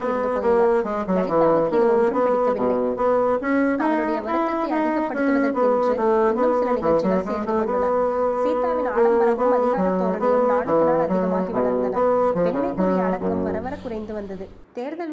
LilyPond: \new Staff \with { instrumentName = "bassoon" } { \time 4/4 \tempo 4 = 141 b4 ais4 gis8 fis8 e4 | ais4 b4 b,4 b4 | cis'4 dis'4 e'4 dis'4 | cis'4 b4 a4 b4 |
e8 fis8 gis8 a8 b2~ | b4 ais4 b4 fis4 | b4 e4 fis4 b,4 | b4 f8 cis8 fis4 fis,4 | }